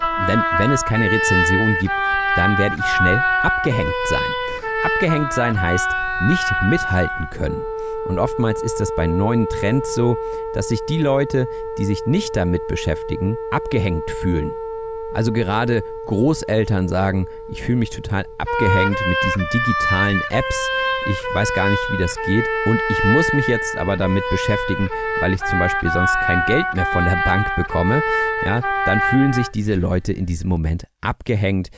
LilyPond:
\new Staff \with { instrumentName = "oboe" } { \time 4/4 \tempo 4 = 65 e'4 a'4 g'4 fis'4 | b'4 a'8 e'8 fis'2 | a'1~ | a'1~ |
a'1 | ais'8 c''8 d''4 c''4 b'4 | a'2 b'4 a'8 g'8 | fis'4 g'4 a'4 g'4 | }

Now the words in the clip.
Denn wenn es keine Rezension gibt, dann werde ich schnell abgehängt sein. Abgehängt sein heißt nicht mithalten können. Und oftmals ist das bei neuen Trends so, dass sich die Leute, die sich nicht damit beschäftigen, abgehängt fühlen. Also gerade Großeltern sagen, ich fühle mich total abgehängt mit diesen digitalen Apps. Ich weiß gar nicht, wie das geht. Und ich muss mich jetzt aber damit beschäftigen, weil ich zum Beispiel sonst kein Geld mehr von der Bank bekomme. Ja, dann fühlen sich diese Leute in diesem Moment abgehängt.